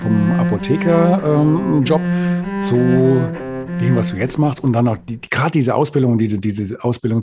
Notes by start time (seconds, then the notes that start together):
0.00 F3
0.58 G3
1.20 C3
1.84 F3
2.43 G3
2.77 F3
3.03 E3
3.38 C3
3.66 F3